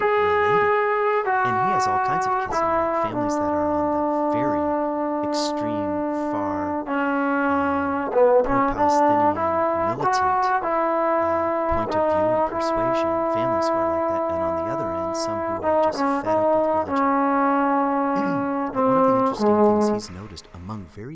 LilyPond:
\new Staff \with { instrumentName = "trombone" } { \time 4/4 \tempo 4 = 96 gis'2 fis'2 | e'4 d'2.~ | d'2. cis'4~ | cis'4 b8 cis'8 d'4 e'4 |
fis'4 e'2 dis'4 | e'1~ | e'4 dis'8 cis'8 dis'4 cis'4~ | cis'2 c'4 gis4 | }